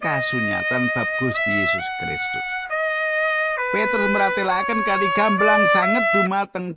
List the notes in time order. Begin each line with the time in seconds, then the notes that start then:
0.01 D#5
1.34 E5
1.78 F#5
2.69 D#5
3.57 B4
4.48 C#5
5.38 D5
5.82 E5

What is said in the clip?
kasunyatan bab Gusti Yesus Kristus. Petrus meratelaken kali gamblang sanget dumateng